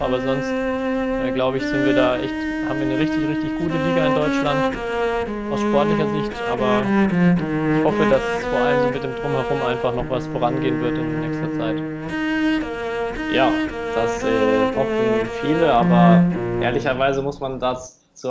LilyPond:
\new Staff \with { instrumentName = "cello" } { \time 4/4 \tempo 4 = 114 c'2. d'4 | dis'2. c'4 | cis'8 c'8 ais4 gis2 | ais8 gis8 g8 f8 dis4 gis8 ais8 |
b4 ais2 dis4~ | dis2. dis'4 | ais4 dis'4 ais4 c'4 | a4 ais4 f4 ais,4 | }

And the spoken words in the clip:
aber sonst äh, glaube ich, sind wir da echt, haben wir eine richtig, richtig gute Liga in Deutschland aus sportlicher Sicht, aber ich hoffe, dass vor allem so mit dem Drumherum einfach noch was vorangehen wird in nächster Zeit. Ja, das äh, hoffen viele, aber ehrlicherweise muss man dazu